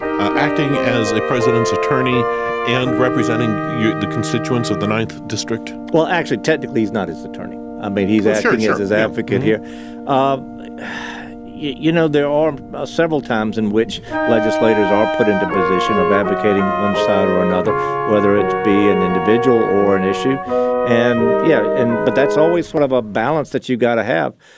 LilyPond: <<
  \new Staff \with { instrumentName = "trumpet" } { \time 4/4 \tempo 4 = 85 dis''2. d''4 | dis''2. f''4~ | f''1~ | f''1~ |
f''1 | g''2 cis''4 dis''4~ | dis''4 cis''2.~ | cis''4 dis''2 b'4 | }
  \new Staff \with { instrumentName = "horn" } { \time 4/4 ais'4 c''2 ais'4~ | ais'1~ | ais'1~ | ais'1~ |
ais'1~ | ais'1 | c''4 gis'4 ais'2~ | ais'4 b'4 ais'4 gis'4 | }
  \new Staff \with { instrumentName = "trombone" } { \time 4/4 g'2 f'2 | g'2. d'4~ | d'1~ | d'1~ |
d'1 | dis'2 f'4 fis'8 f'8 | dis'4 f'4 fis'2~ | fis'2 dis'2 | }
  \new Staff \with { instrumentName = "tuba" } { \time 4/4 dis'8 d'8 c'8 ais8 a4 ais4 | dis2. ais4~ | ais1~ | ais1~ |
ais1 | dis'2 ais8 gis8 fis4 | gis4 cis4 fis8 gis8 ais4 | fis4 b4 g4 gis4 | }
>>